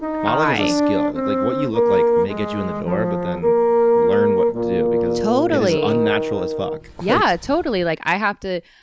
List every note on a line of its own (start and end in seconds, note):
0.00 0.56 D#4
0.56 1.13 D4
1.13 1.70 C4
1.72 2.26 A#3
2.26 2.83 G#3
2.85 3.41 F3
3.41 4.52 A#3
4.52 5.65 A#2
5.65 6.78 D#3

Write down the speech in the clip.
Modeling eye. is a skill. Like what you look like may get you in the door, but then learn what to do because Totally. is unnatural as fuck. Like, yeah totally like i have to